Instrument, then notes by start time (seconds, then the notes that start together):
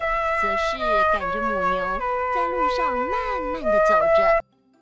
flute
0.00 E5
0.78 D#5
1.19 C#5
1.99 B4
3.61 D#5
4.00 E5